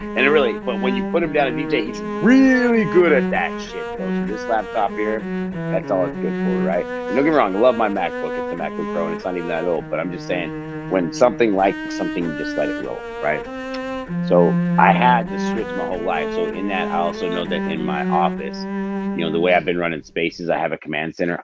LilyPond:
\new Staff \with { instrumentName = "cello" } { \time 4/4 \tempo 4 = 98 gis4 g4 dis4 gis4 | ais8 gis8 fis8 gis8 ais8 fis8 b8 ais8 | gis8 fis8 e8 cis8 fis4 b4 | ais4 b4 gis4 ais4 |
dis2. dis'4 | d'4 ais4 c'4 f4~ | f4 g8 b8 a4 gis4 | a8 g8 fis4 g2 | }